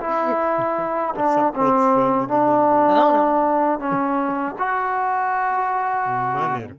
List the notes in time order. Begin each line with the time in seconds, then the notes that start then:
0.00 E4
1.15 D4
1.55 C4
2.28 D4
3.79 C#4
4.58 F#4